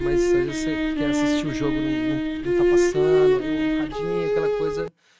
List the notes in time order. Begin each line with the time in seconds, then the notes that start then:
0.00 F4
0.48 D#4
0.96 D4
1.46 D#4
2.44 F4
2.93 F#4
3.39 D#4
3.91 G#4